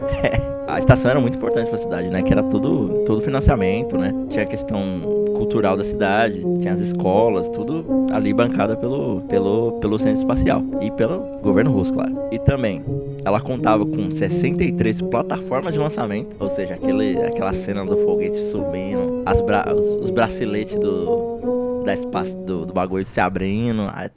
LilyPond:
\new Staff \with { instrumentName = "tuba" } { \time 4/4 \tempo 4 = 84 cis'4 c'4 ais4 c'4 | gis4 ais8 c'8 cis'4 gis4~ | gis4 f4 ais4 c'4 | cis'4 ais4 c'4 cis'4 |
c'4 cis'4 cis4 dis4 | f4 fis4 gis4 cis'8 c'8 | ais8 fis8 gis4 cis'8 b8 ais8 gis8 | fis4 gis8 ais8 b4 fis4 | }